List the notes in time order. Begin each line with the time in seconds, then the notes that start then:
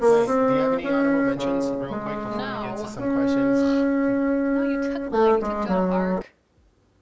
0.00 A#3
0.26 C4
0.83 C#4
1.35 C#3
1.89 G#3
2.97 C#4
5.11 A3
5.41 G#3
5.67 F#3